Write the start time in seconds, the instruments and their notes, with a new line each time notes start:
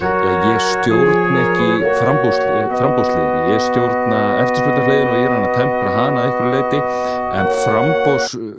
0.00 tuba F#3, trombone F#4, horn A#4, trumpet C#5
0.88 tuba F3, trombone G#4, horn G#4
1.34 horn A#4
1.58 horn B4
1.78 tuba A#3, trombone F#4, horn C#5
2.69 tuba B3, horn B4, trumpet D#5
7.37 tuba A#3, horn C#5, trumpet F#5